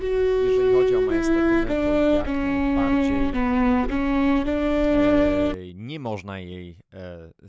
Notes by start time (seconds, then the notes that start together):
0.00 F#4
1.10 E4
1.68 D4
2.25 C#4
3.33 B3
3.89 C#4
4.45 D4